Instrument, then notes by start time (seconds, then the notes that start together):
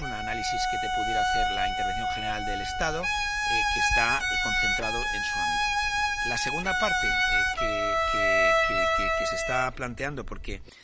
violin
0.00 F#5
3.02 G#5
4.20 F#5
4.82 G#5
6.65 F#5
7.56 E5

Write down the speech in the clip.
un análisis que te pudiera hacer la intervención general del Estado, eh, que está concentrado en su ámbito. La segunda parte eh, que, que, se está planteando, porque